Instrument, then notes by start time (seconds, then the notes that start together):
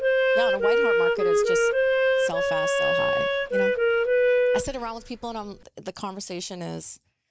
clarinet
0.00 C5
0.59 A#4
1.16 G#4
1.44 A#4
1.72 C5
2.32 C#5
3.50 B4
3.77 A#4
4.05 B4